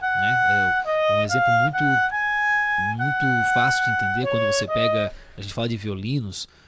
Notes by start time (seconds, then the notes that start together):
0.00 F#5
0.84 D#5
1.28 F5
1.71 F#5
2.10 G#5
2.98 F#5
4.23 C#5
4.67 D#5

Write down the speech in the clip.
Né? É um exemplo muito muito fácil de entender quando você pega, a gente fala de violinos